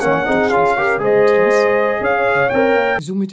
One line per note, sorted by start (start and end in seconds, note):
0.00 0.25 A#3
0.00 0.25 C#4
0.00 0.26 C#5
0.00 0.49 F#5
0.25 0.50 C4
0.25 0.50 D#4
0.25 0.76 G#4
0.49 0.99 C#4
0.49 0.77 F4
0.49 0.99 F5
0.76 0.99 G4
0.76 1.01 A#4
0.99 1.99 G#3
0.99 2.49 G#4
0.99 2.01 C5
0.99 2.04 D#5
2.00 2.50 C#4
2.00 2.99 C#5
2.00 2.49 F5
2.49 2.75 C4
2.49 2.99 A#4
2.49 2.99 G5
2.75 2.99 A#3